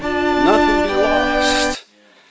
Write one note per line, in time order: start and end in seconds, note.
0.00 0.88 D4
0.00 0.89 F4
0.00 1.74 D5
0.00 0.87 A5
0.87 1.75 B3
0.87 1.75 D4
0.87 1.74 G5